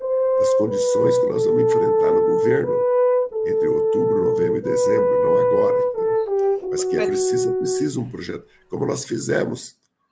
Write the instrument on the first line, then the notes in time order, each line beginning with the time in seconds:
horn
0.00 C5
0.67 B4
1.32 A4
2.63 B4
3.31 A4
4.63 B4
5.94 A4
6.26 G4
6.61 F#4